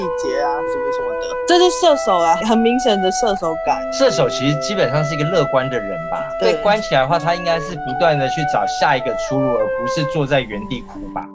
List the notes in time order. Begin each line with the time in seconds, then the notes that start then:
0.00 B4
1.83 E5
2.47 F#5
3.42 E5
7.09 C#5
7.74 F#5
8.98 E5
9.28 D5
9.58 C5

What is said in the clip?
节啊，什么什么的，这是射手啊，很明显的射手感。射手其实基本上是一个乐观的人吧？被关起来的话，他应该是不断的去找下一个出路，而不是坐在原地哭吧？